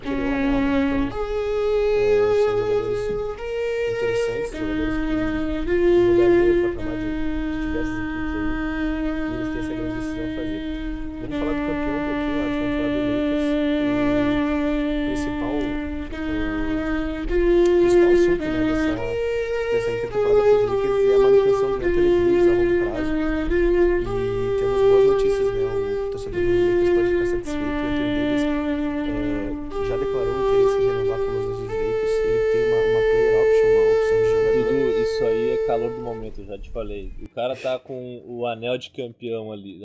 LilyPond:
\new Staff \with { instrumentName = "viola" } { \time 4/4 \tempo 4 = 53 cis'4 gis'2 ais'4 | dis'4 f'4 dis'2~ | dis'2 d'2~ | d'2~ d'16 dis'4 f'8.~ |
f'16 dis'8 ais'4 gis'8 g'4 f'8.~ | f'16 dis'8 f'8 g'2 f'8.~ | f'16 d'2 g'4.~ g'16 | a'1 | }